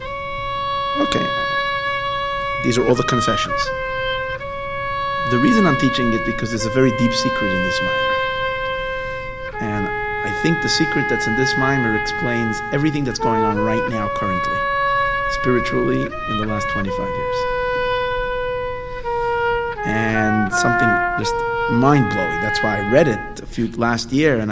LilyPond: \new Staff \with { instrumentName = "oboe" } { \time 4/4 \tempo 4 = 82 cis''1 | dis''8. cis''16 c''4 cis''2~ | cis''4 c''2.~ | c''4 gis'2.~ |
gis'2 a'8 b'8 cis''4~ | cis''2 dis''8 cis''8 b'4~ | b'2 ais'4 gis'8 fis'8 | f'4 ais'4 gis'2 | }